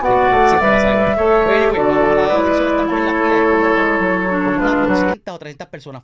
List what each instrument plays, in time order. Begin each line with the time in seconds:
0.00 bassoon B3, clarinet F#4, oboe D5, flute F#5
0.30 bassoon A3
0.59 bassoon G3, clarinet B4, flute E5
1.16 bassoon A3, clarinet A4, oboe C#5
1.46 clarinet G4
1.72 bassoon D3, clarinet F#4, oboe A4, flute D5
2.28 bassoon G#3, clarinet E4, oboe B4
2.89 bassoon A3, oboe A4, flute C#5
3.76 bassoon G#3
3.99 bassoon F#3
4.29 clarinet D4
4.59 bassoon G#3, oboe F4, flute B4
4.87 bassoon F#3, oboe F#4